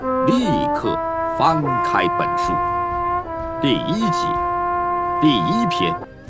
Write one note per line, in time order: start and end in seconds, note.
0.00 0.40 C4
0.41 0.81 D4
0.83 1.63 E4
1.65 3.24 F4
3.24 4.00 E4
4.00 6.00 F4